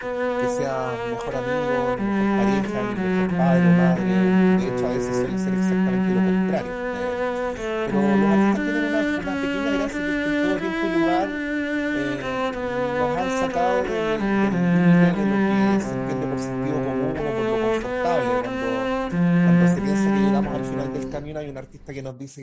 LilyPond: \new Staff \with { instrumentName = "cello" } { \time 4/4 \tempo 4 = 91 b4 ais4 b4 g4 | gis8 fis8 f4 fis4 b,4 | fis2 b4. a8 | g4 d'4 cis'4 d'4 |
e'4 d'4. c'8 b4 | c'8 b8 a8 g8 f4 g4 | c2 a4 b4 | c'4 f4 g4 c4 | }